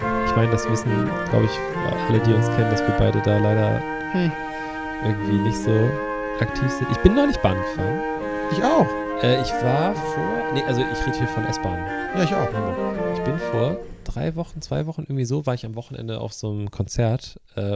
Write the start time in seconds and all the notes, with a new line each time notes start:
0.00 A3 F4 C5 F5
0.41 A#3 A#4 D5
0.63 A3
0.85 G3 D#4 D#5
1.06 F3 F4 D5
1.29 D#3 G4 C5
1.73 F3 F4 A4
1.93 D#4
2.12 A#2 D4 F4 A#4
2.59 A#3 A#4 F5
3.01 D#3 D#4 G5
4.33 D#4
5.18 G3 A#5
5.62 G#3 C5 G#5
6.44 C#4 F4 C#5
6.91 A#3
7.32 D#4 C5
7.75 D#3 A#4 G5
8.19 G#3 C5 G#5
9.08 F5
9.47 A#3 D4 A#4
9.92 D#3 D#4 G5
11.22 D#4
11.86 D4 F4
12.07 C4 G4 D#5
12.29 A#3 D5
12.51 A3 C4 C5 F5
12.73 G3 A#4 D#5
12.94 F3 F4 A4 D5
13.16 D#5
13.37 A#3 A#4 D5